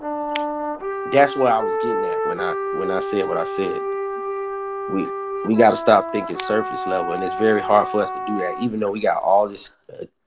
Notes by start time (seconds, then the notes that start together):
0.00 D4
0.80 G4
1.58 A4
2.36 G4
5.54 E4
6.34 F#4